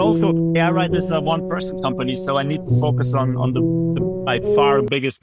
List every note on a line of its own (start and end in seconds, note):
0.00 0.88 E3
0.89 2.66 F#3
2.68 3.53 B2
3.53 3.97 E3
3.98 4.42 F#3
4.42 4.86 G#3